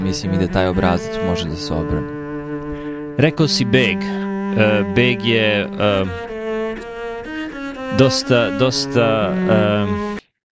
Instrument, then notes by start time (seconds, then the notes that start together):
cello
0.00 D3
0.24 E3
0.49 F#3
0.73 G3
0.97 A3
1.48 D3
3.37 G3
5.80 C4
6.04 A#3
6.28 A3
6.77 A#3
7.24 D#4
7.52 C#4
7.75 C4
8.21 C#4
8.70 C#3
9.20 F#3
9.68 G#3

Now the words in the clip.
mislim i da taj obrazac može da se obrane. Rekao si beg. Uh, beg je uh, dosta, dosta uh,